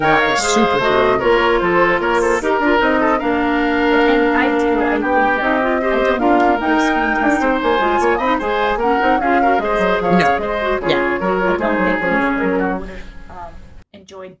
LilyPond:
<<
  \new Staff \with { instrumentName = "flute" } { \time 4/4 \tempo 4 = 150 g''8 f''4. dis''4 cis''4 | c''4 cis''8 c''8 ais'4 dis''4 | f''1~ | f''8 g''4 dis''2 f''8~ |
f''8 g''2~ g''8 gis''4~ | gis''8 b''8 gis''4 fis''4 f''4 | dis''4 f''4 dis''4 cis''4~ | cis''4 c''4 cis''4 ais'4 | }
  \new Staff \with { instrumentName = "oboe" } { \time 4/4 cis''4 c''2 ais'4 | a'4 ais'8 a'8 ais'4. a'8 | ais'1 | gis'8 g'2 c''4 ais'8~ |
ais'2~ ais'8 c''4. | cis''8 dis''8 c''4 ais'4 gis'8 ais'8 | c''4 cis''4 c''4 gis'4 | ais'4 gis'2~ gis'8 fis'8 | }
  \new Staff \with { instrumentName = "clarinet" } { \time 4/4 ais'4 gis'4 fis'4 f'4~ | f'2 g'8 f'8 dis'4 | d'1~ | d'4. dis'8 f'8 g'4 f'8~ |
f'8 dis'2. f'8~ | f'8 dis'8 gis'4 cis'8 dis'8 f'8 fis'8 | gis'2~ gis'8 fis'8 f'4 | fis'8 f'8 dis'4 cis'2 | }
  \new Staff \with { instrumentName = "bassoon" } { \time 4/4 dis'4 gis4 a4 ais4 | f4 ais4 dis'8 d'8 c'4 | ais1~ | ais8 b4 c'2 d'8~ |
d'8 dis'4. d'8 c'8 ais8 gis8 | ais8 c'8 gis4 ais8 c'8 cis'4 | gis8 fis8 f8 cis8 gis4 cis4 | fis4 gis8 fis8 f8 cis8 fis4 | }
>>